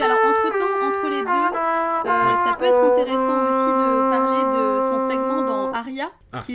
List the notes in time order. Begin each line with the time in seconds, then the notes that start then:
0.00 A4
0.51 G4
1.26 F4
1.53 E4
2.07 F4
2.59 B3
3.07 C4